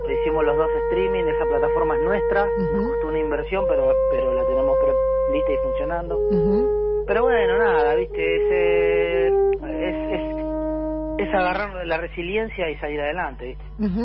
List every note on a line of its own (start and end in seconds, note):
0.00 3.53 A#4
3.56 6.06 C5
6.06 7.06 G#4
7.06 8.07 A#4
8.09 9.08 G#4
9.08 9.59 G4
9.60 11.61 D#4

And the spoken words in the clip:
Eh, hicimos los dos streaming, esa plataforma es nuestra, nos costó una inversión, pero pero la tenemos pre- lista y funcionando. Ujú. Pero bueno, nada, viste, es, eh, es, es, es agarrar la resiliencia y salir adelante.